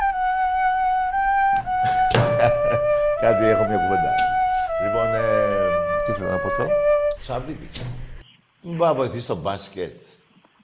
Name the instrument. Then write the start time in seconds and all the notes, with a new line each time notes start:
flute
0.00 G5
0.11 F#5
1.11 G5
1.64 F#5
2.15 D5
3.16 E5
3.66 F#5
4.67 E5
5.17 D5
6.20 C#5
6.67 D5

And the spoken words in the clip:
Κάτι, έχω μια κουβέντα. Λοιπόν, ε, τι θέλω να πω τώρα; Ο Σαβίδης. Μην πάει να βοηθήσει το μπάσκετ,